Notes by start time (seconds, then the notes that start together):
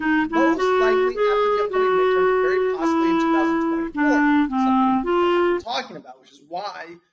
0.00 D#4
0.30 E4
0.56 F#4
1.13 G#4
1.69 F#4
2.77 E4
3.94 D4
4.48 C4
5.03 F4